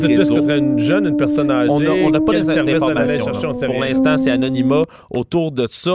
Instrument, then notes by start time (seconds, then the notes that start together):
tuba
0.00 D4
1.95 D#4
2.95 B3
3.90 C4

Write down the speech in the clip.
sait réseau. Plus que ce serait une jeune, une personne âgée. On n'a pas les informations. Pour l'instant, c'est anonymat autour de ça.